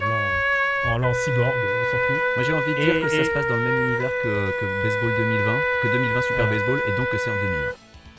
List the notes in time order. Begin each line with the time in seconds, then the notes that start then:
0.00 C#5
1.02 B4
3.01 A#4
3.99 B4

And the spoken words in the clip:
l'an, en l'an cyborg, on s'en fout. Moi j'ai envie de Et- dire que ça se passe dans le même univers que, que Baseball 2020, que 2020 Super Voilà. Baseball, et donc que c'est en 2020.